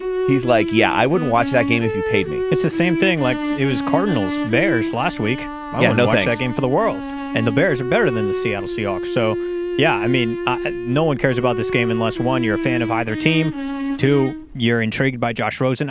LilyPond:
\new Staff \with { instrumentName = "viola" } { \time 4/4 \tempo 4 = 133 fis'4 e'4. b8 cis'4 | a'4 fis'4 e'4 d'4 | cis'4 d'4 e'4 d'4~ | d'2. cis'4~ |
cis'4 fis'2 f'4~ | f'1~ | f'4 fis'2 e'4~ | e'4 dis'4 cis'4 dis'4 | }